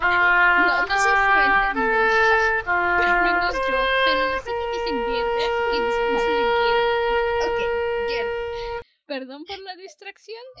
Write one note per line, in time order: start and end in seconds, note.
0.00 0.86 F4
0.88 1.74 G4
1.74 2.62 A4
2.66 3.52 F4
3.52 4.40 C5
4.45 8.82 A#4